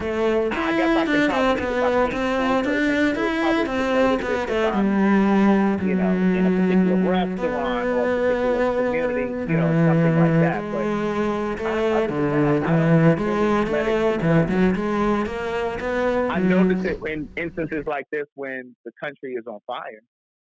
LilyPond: \new Staff \with { instrumentName = "cello" } { \time 4/4 \tempo 4 = 114 a4 e'4 d'8 c'8 b4 | c'4 d'4 e'4 c'4 | b8 a8 g2 fis4~ | fis2 b2~ |
b2 e2 | gis2 a4 d4 | e4 gis4 a4 e8 fis8 | gis4 ais4 b4 fis4 | }